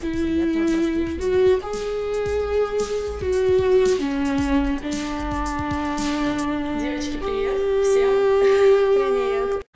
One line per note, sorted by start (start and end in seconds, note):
0.02 1.19 E4
1.19 1.59 F#4
1.62 3.21 G#4
3.21 3.99 F#4
3.99 4.79 C#4
4.82 7.21 D4
7.21 9.61 G4